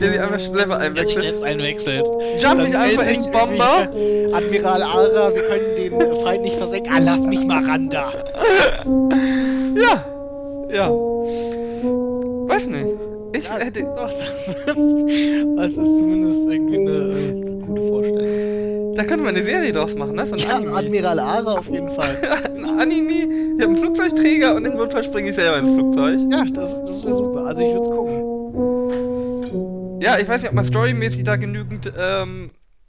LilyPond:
\new Staff \with { instrumentName = "tuba" } { \time 4/4 \tempo 4 = 61 fis4 gis4 ais8 c'8 cis'4 | gis4 a4 ais4 c'4 | cis'4 c'4 cis'4 ais4 | b4 gis4 cis'4 d'4 |
dis'4 g4 gis2~ | gis2 cis'4 dis'4 | e'8 dis'8 cis'4 c'4 cis'8 b8 | ais4 b4 fis4 b,4 | }